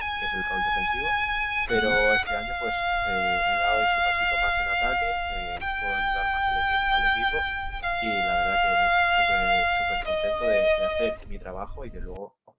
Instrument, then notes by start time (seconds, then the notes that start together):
violin
0.00 G#5
1.69 F#5
2.26 F5
5.60 G5
7.82 F5
10.05 D#5